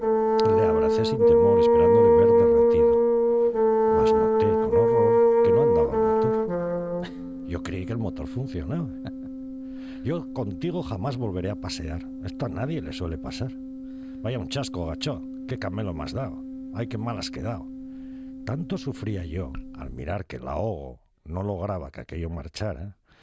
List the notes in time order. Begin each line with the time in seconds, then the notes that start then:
0.00 A3
1.17 A#3
3.52 A3
4.69 A#3
5.90 A3
6.46 F3
7.05 C4